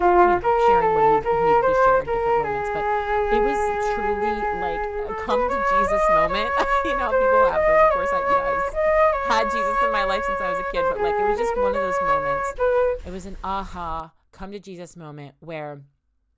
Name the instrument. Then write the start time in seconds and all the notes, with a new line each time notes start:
flute
0.00 F4
0.43 A#4
0.81 A4
1.24 A#4
1.61 C5
2.06 A#4
2.43 G#4
5.07 A4
5.28 B4
5.48 C#5
5.87 D#5
6.28 C#5
7.10 C5
7.52 D#5
7.90 C#5
8.73 D#5
9.12 C#5
10.74 C5
10.95 G#4
11.36 A#4
11.54 B4
11.73 C#5
12.57 B4